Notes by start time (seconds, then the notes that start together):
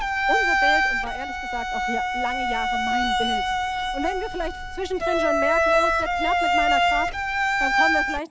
0.00 G5
1.06 F#5
5.00 E5
6.05 F5
7.12 G5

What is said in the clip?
unser Bild und war ehrlich gesagt auch hier lange Jahre mein Bild. Und wenn wir vielleicht zwischendrin schon merken, oh, es wird knapp mit meiner Kraft, dann kommen wir vielleicht